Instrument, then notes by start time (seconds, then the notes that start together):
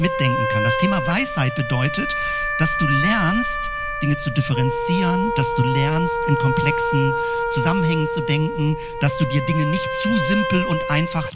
oboe
0.00 C5
1.15 D5
4.52 A#4
9.06 C5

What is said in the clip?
mitdenken kann. Das Thema Weisheit bedeutet, dass du lernst, Dinge zu differenzieren, dass du lernst, in komplexen Zusammenhängen zu denken, dass du dir Dinge nicht zu simpel und einfach